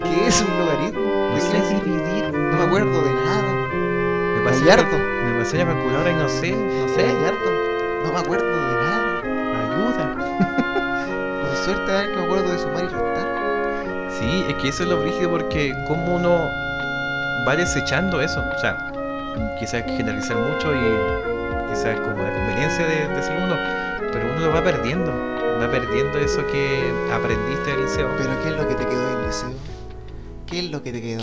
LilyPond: <<
  \new Staff \with { instrumentName = "oboe" } { \time 4/4 \tempo 4 = 65 c''4 b'4 c''8 d''8 dis''4 | d''2 c''4 dis''4~ | dis''4 d''4 dis''4 f''4 | dis''2 cis''4 dis''4~ |
dis''4 f''2.~ | f''8 dis''8 f''2. | gis''4 fis''4 e''4 dis''4~ | dis''4 cis''2 b'4 | }
  \new Staff \with { instrumentName = "trumpet" } { \time 4/4 gis'4 g'4. b'8 c''4~ | c''4 b'4 g'4 c''4~ | c''4 ais'4 gis'8 fis'8 f'4 | ais'4 gis'8 fis'8 f'4 ais'4 |
gis'1~ | gis'2 c''4 f'4 | b'4 ais'4 gis'4 fis'4 | b'2 ais'4 gis'4 | }
  \new Staff \with { instrumentName = "horn" } { \time 4/4 f'8 dis'8 d'4 dis'8 f'8 g'4 | gis'4 g'8 f'8 dis'4 g'4 | f'2 dis'4 cis'4~ | cis'4 c'4 cis'2 |
c'4 cis'2.~ | cis'2 c'4 cis'4~ | cis'2 b8 cis'8 dis'4 | gis'2 dis'2 | }
  \new Staff \with { instrumentName = "tuba" } { \time 4/4 f4 g8 f8 dis8 d8 c4 | f4 g4 c4 c'8 ais8 | a4 ais4 c'4 cis'4 | fis4 gis4 ais8 gis8 fis4 |
gis4 cis2. | cis'4. c'8 ais8 a8 ais8 gis8 | fis8 f8 fis4 gis8 ais8 b8 ais8 | gis8 fis8 f4 g4 gis4 | }
>>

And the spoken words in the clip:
¿Qué es un logaritmo? No ¿De qué sé sirve? dividir. No me acuerdo de nada. Me pasé Gallardo. La, me pasé la calculadora y no sé, no sé. Gallardo. No me acuerdo de nada. Ayuda. Con suerte a ver que me acuerdo de sumar y restar. Sí, es que eso es lo brígido porque como uno va desechando eso. O sea, quizás generalizar mucho y quizás como la conveniencia de, de decirlo uno, pero uno lo va perdiendo. Va perdiendo eso que aprendiste al liceo. Pero ¿qué es lo que te quedó del liceo? ¿Qué es lo que te quedó?